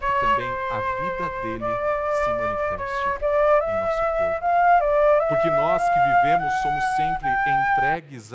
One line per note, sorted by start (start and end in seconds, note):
0.01 0.39 C#5
0.39 1.59 C5
1.60 2.78 D5
2.78 3.18 C#5
3.21 3.60 D5
3.60 4.40 E5
4.40 4.80 F5
4.80 5.19 D5
5.19 5.78 E5
5.78 6.38 F5
6.38 7.18 F#5
7.22 7.96 G5